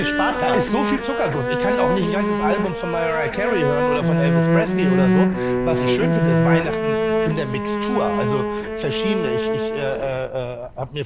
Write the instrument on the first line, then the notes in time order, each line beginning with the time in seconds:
cello
0.00 D4
0.33 B3
0.67 G#3
0.98 A#3
1.33 B3
1.99 G#3
2.66 A#3
3.34 B3
4.00 E3
4.65 F#3
5.32 B2
5.99 E3
6.64 A3
7.30 G#3
8.65 A3